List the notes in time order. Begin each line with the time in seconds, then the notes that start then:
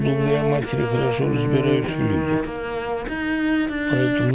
0.00 A3
0.64 A#3
1.22 D3
1.88 D#3
2.44 A#3
3.08 D#4
3.68 D4